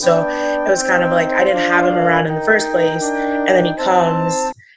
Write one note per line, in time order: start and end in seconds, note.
0.00 0.75 B3
0.00 0.75 D4
0.00 0.74 D5
0.00 1.47 G5
0.74 1.51 C4
0.74 1.50 D#4
0.74 1.88 C5
1.47 2.25 D4
1.47 2.27 F4
1.47 2.23 F5
1.89 3.75 A#4
2.25 2.99 D#4
2.25 4.53 D#4
2.25 3.76 G5
2.99 3.75 D4
3.75 4.53 C4
3.75 4.51 C5
3.75 4.52 A5